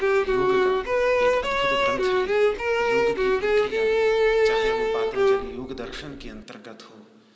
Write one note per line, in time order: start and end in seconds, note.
0.00 0.27 G4
0.27 0.84 F#4
0.85 1.42 B4
1.42 1.98 C#5
1.98 2.26 F#4
2.26 2.55 G#4
2.58 3.15 A#4
3.16 3.41 F#4
3.41 3.69 G#4
3.70 5.13 A4
5.14 5.43 G4